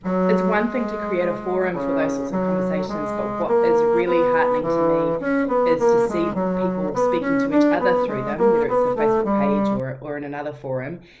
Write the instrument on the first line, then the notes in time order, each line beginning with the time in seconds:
bassoon
0.04 F#3
0.56 G#3
1.73 C#3
2.31 F#3
2.88 G#3
3.47 A#3
4.05 B3
4.62 E3
5.20 C#4
5.47 B3
5.79 A#3
6.08 G#3
6.34 F#3
6.93 B3
7.20 C#4
7.49 D4
7.79 B3
8.07 G#3
8.37 A#3
8.67 B3
8.95 A3
9.24 G3